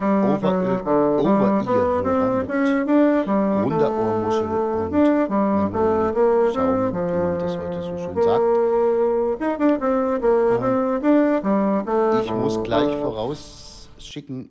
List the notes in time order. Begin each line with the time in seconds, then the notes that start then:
0.00 G3
0.41 F#3
0.84 D3
1.23 G3
1.65 B3
2.03 C4
2.47 C#4
2.86 D4
3.26 G3
3.68 A3
4.90 D4
5.29 G3
5.72 A3
6.14 A#3
6.53 C4
6.92 F3
8.14 A#3
9.40 D#4
9.58 D4
9.80 C4
10.21 A#3
10.60 C4
11.01 D4
11.42 G3
11.85 A3
12.24 A2
12.70 D3